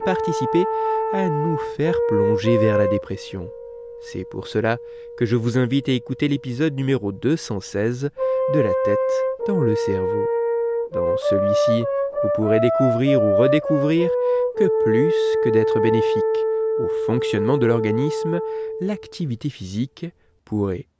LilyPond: \new Staff \with { instrumentName = "horn" } { \time 4/4 \tempo 4 = 99 a'2. ais'4 | c''4 ais'2.~ | ais'1~ | ais'4. c''2 ais'8~ |
ais'2 c''8 d''4 cis''8 | d''8 e''4 d''4 cis''8 b'4 | a'1~ | a'1 | }